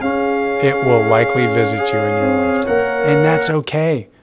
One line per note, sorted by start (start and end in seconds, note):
0.00 2.21 C#4
0.00 1.77 C#4
0.00 1.76 G#4
0.00 2.65 F5
1.77 2.65 G#4
1.77 3.51 C#5
2.21 2.65 C4
2.66 3.51 A#3
2.66 3.51 A#4
2.66 3.51 F#5